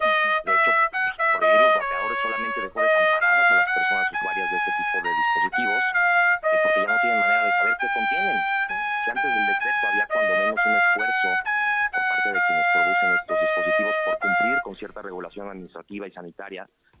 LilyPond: \new Staff \with { instrumentName = "trumpet" } { \time 4/4 \tempo 4 = 131 dis''4 e''4 fis''8 e''8 dis''4 | cis''2 dis''4 f''4 | fis''4 gis''2 ais''4 | fis''4 f''4 dis''4 f''4~ |
f''4 g''2 gis''4 | g''4 gis''4 dis''4 f''4 | fis''4 gis''4 fis''4 f''4~ | f''4 dis''2 f''4 | }